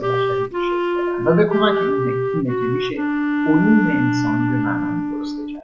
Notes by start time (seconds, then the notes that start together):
0.01 G4
0.50 F4
1.47 G4
2.45 F#4
2.93 D4